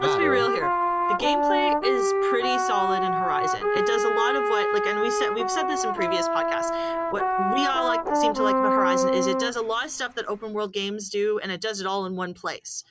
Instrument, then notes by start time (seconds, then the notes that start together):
trombone
0.00 G4
0.60 F4
1.22 D4
1.81 G4
2.41 F#4
3.61 G#4
5.38 F#4
5.96 E4
7.19 F#4
7.74 E4
8.08 D4
8.34 C4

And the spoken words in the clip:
Let's be real here. The gameplay is pretty solid in Horizon. It does a lot of what like and we said we've said this in previous podcasts. What we all like seem to like about Horizon is it does a lot of stuff that open world games do and it does it all in one place.